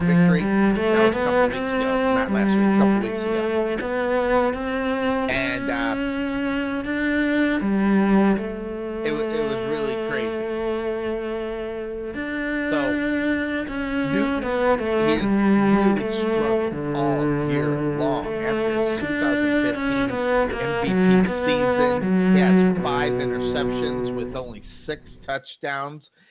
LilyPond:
\new Staff \with { instrumentName = "cello" } { \time 4/4 \tempo 4 = 79 f8 g8 a8 b8 c'4 g4 | a4 b4 c'4 cis'4~ | cis'4 d'4 g4 a4~ | a1 |
d'2 cis'4 b8 a8 | g4 a4 d2 | a4 d'4 cis'8 b8 ais8 fis8 | b4 fis4 b,2 | }